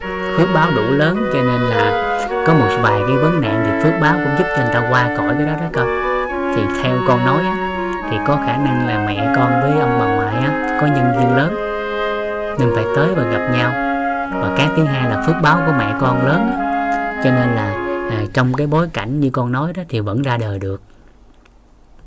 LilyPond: <<
  \new Staff \with { instrumentName = "flute" } { \time 4/4 \tempo 4 = 105 cis''2 dis''4 f''4 | fis''4 d''4 e''4 fis''4~ | fis''2 gis''2 | ais''2 gis''4. fis''8 |
f''4 fis''4 gis''8 fis''8 f''4 | dis''2 cis''4 dis''4 | f''4 dis''2 cis''4 | dis''8 f''16 fis''16 f''4 dis''8 cis''4. | }
  \new Staff \with { instrumentName = "oboe" } { \time 4/4 ais'2 b'2 | cis''4 b'4 a'2~ | a'2 d''4 cis''4~ | cis''2. c''4 |
gis'4 cis''4 gis'4. ais'8 | c''2 ais'4 gis'4~ | gis'4 ais'4 gis'8 fis'8 f'4 | ais'4 gis'2. | }
  \new Staff \with { instrumentName = "clarinet" } { \time 4/4 fis'2. gis'4 | fis'2 e'4 d'4~ | d'2 fis'4 f'4 | fis'4. f'8 dis'8 cis'8 dis'4 |
cis'2 dis'4 f'8 g'8 | gis'2 f'8 fis'8 f'8 dis'8 | cis'2 c'4 cis'4~ | cis'2 c'4 f'4 | }
  \new Staff \with { instrumentName = "bassoon" } { \time 4/4 fis2 b4 ais8 gis8 | ais4 b4 cis'4 d'4~ | d'2 ais8 b8 cis'4 | fis2 gis2 |
cis'8 c'8 ais4 c'4 cis'4 | gis2 ais4 c'4 | cis'4 fis4 gis4 cis4 | fis4 gis2 cis4 | }
>>